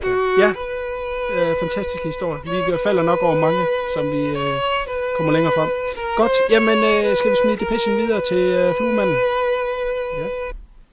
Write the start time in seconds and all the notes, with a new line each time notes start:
0.02 F#4
0.54 B4
2.46 C#5
2.72 B4
4.34 C#5
4.86 B4
5.95 A#4
6.22 C5
6.49 C#5
7.02 B4
7.57 A#4
8.10 B4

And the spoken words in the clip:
Ja. Ja, øh, fantastisk historie. Vi falder nok over mange, som vi øh, kommer længere frem. Godt, jamen øh, skal vi smide Depression videre til øh, fluemanden? Ja.